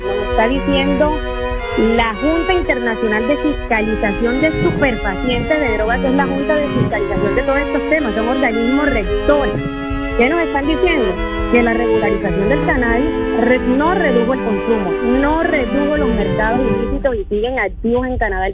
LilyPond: <<
  \new Staff \with { instrumentName = "violin" } { \time 4/4 \tempo 4 = 113 dis''4 cis''4 dis''4 f''4 | fis''4 dis''2 gis''4 | fis''4 f''2 dis''4~ | dis''4 cis''2 dis''4 |
f''4 dis''4 e''2 | dis''4 e''4 cis''4 b'4 | a'2 d''4 b'4 | g'4 d''4. c''8 b'4 | }
  \new Staff \with { instrumentName = "violin" } { \time 4/4 b'4 ais'4 b'2 | cis''4 b'2 gis'4~ | gis'2 ais'2 | gis'8 fis'8 f'4 ais'4 gis'4~ |
gis'2. a'4 | b'2 a'4 gis'4 | e'2 a'4 g'4~ | g'4 fis'8 g'8 a'4 g'4 | }
  \new Staff \with { instrumentName = "viola" } { \time 4/4 fis'2. gis'4 | fis'2. dis'4~ | dis'4 cis'2. | c'4 cis'2 dis'4 |
cis'4 gis4 cis'2 | fis'4 e'2~ e'8 d'8 | c'4. b8 d'2~ | d'4 c'8 b8 a8 d'4. | }
  \new Staff \with { instrumentName = "cello" } { \time 4/4 b4 fis4 b4 ais8 gis8 | ais4 b2 c'4~ | c'4 cis'4 ais4 fis4 | gis4 cis4 ais4 c'4 |
cis'4 c'4 cis'2 | b8 a8 gis4 a4 e4 | a,4 a8 g8 fis4 g8 a8 | b4 a8 g8 fis4 g4 | }
>>